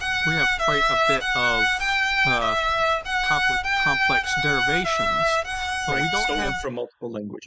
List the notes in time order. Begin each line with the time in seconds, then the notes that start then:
0.00 F#5
0.58 E5
1.20 F#5
1.79 G5
2.41 E5
3.05 F#5
3.63 G5
4.23 F#5
4.84 E5
5.44 F#5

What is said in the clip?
we have quite a bit of uh complex complex derivations, but right, we don't have from multiple languages.